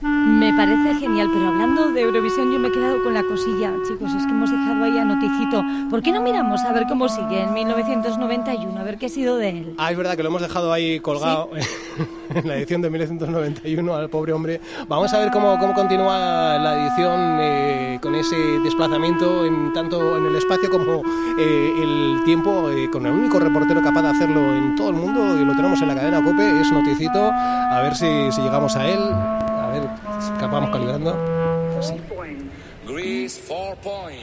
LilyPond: \new Staff \with { instrumentName = "clarinet" } { \time 4/4 \tempo 4 = 60 d'4 e'4 fis'2 | cis'2 b4 a4~ | a4 e'2.~ | e'2. b4~ |
b2 e'2 | fis'4 e'2 d'4~ | d'4 cis'4 d'4 b4 | a2 gis4 e4 | }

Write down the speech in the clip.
Me parece genial, pero hablando de Eurovisión yo me he quedado con la cosilla, chicos, es que hemos dejado ahí a Noticito. ¿Por qué no miramos a ver cómo sigue en 1991, a ver qué ha sido de él? Ah, es verdad que lo hemos dejado ahí colgado en la edición de 1991 al pobre hombre. Vamos a ver cómo, cómo continúa la edición eh, con ese desplazamiento en tanto en el espacio como eh, el tiempo, eh, con el único reportero capaz de hacerlo en todo el mundo, y lo tenemos en la cadena COPE, es Noticito. A ver si, si llegamos a él. A ver, vamos calibrando. Greece, four points.